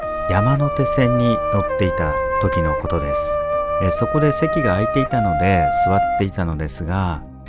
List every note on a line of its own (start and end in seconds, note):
0.00 0.57 D#5
0.58 1.68 D5
1.68 2.81 C5
2.84 3.94 D5
3.94 5.07 D#5
5.09 6.22 F5